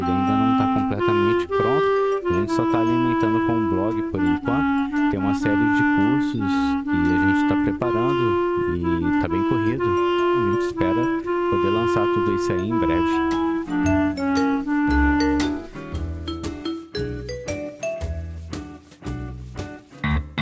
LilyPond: \new Staff \with { instrumentName = "clarinet" } { \time 4/4 \tempo 4 = 123 c'2 f'4 g'4~ | g'8 f'8 e'2.~ | e'8 d'8 cis'4 d'8 cis'8 d'4~ | d'4 cis'4 d'2 |
f'2 e'8 d'8 e'4 | f'2 e'4 f'4~ | f'2 e'2 | d'4 cis'4 d'2 | }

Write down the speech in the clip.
Ele ainda não está completamente pronto, a gente só está alimentando com um blog por enquanto. Tem uma série de cursos que a gente está preparando e está bem corrido. A gente espera poder lançar tudo isso aí em breve.